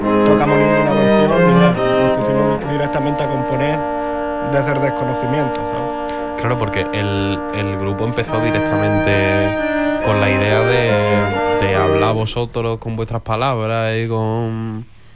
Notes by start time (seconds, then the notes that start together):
0.00 G#2 C4 D#4 G#4
0.43 G#3 D#4 G#4 C5
0.88 G3 A#4 D#5
1.30 F3 F4 G#4 C5
1.52 D5
1.74 C4 D#4 G4 D#5
2.17 G#3 C5 F5
2.61 A#3 D4 A#4
8.26 D#3 D#4 G5
9.16 D#4
9.58 D4
10.00 C4 C5 G#5
10.45 A#3 G4 G5
10.84 G#3 C5 F5
11.30 A#3 D4 A#4
11.73 D#3 G4 D#5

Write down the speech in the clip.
tocamos ninguna versión ni nada, nos pusimos directamente a componer desde el desconocimiento, ¿sabes? Claro, porque el, el grupo empezó directamente con la idea de, de hablar vosotros con vuestras palabras y con